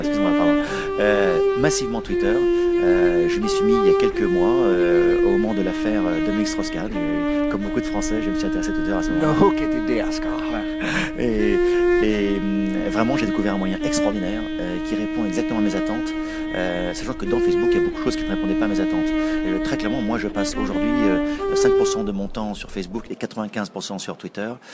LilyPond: \new Staff \with { instrumentName = "viola" } { \time 4/4 \tempo 4 = 87 d'4 g'2 f'4~ | f'4 g'4 f'2 | dis'2 d'4 dis'4~ | dis'1~ |
dis'8 f'4 dis'2~ dis'8 | d'8 dis'2.~ dis'8~ | dis'4 f'4 dis'2~ | dis'4. d'16 c'16 d'4 g'4 | }